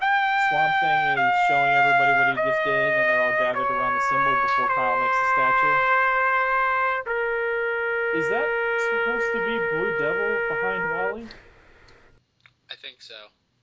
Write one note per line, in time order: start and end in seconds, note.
0.00 1.16 G5
1.16 2.34 F5
2.35 3.53 D#5
3.54 4.68 C#5
4.68 7.04 C5
7.06 11.18 A#4